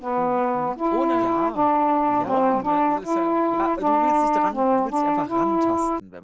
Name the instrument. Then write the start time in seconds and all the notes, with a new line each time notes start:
saxophone
0.00 B3
0.76 E4
1.53 D4
2.25 C4
2.62 D4
3.02 E4
3.78 D4
4.52 C4
4.89 D4
5.26 E4